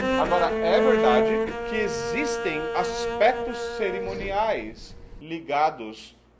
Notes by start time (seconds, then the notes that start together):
0.00 C4
0.26 A#3
0.49 A3
1.49 A#3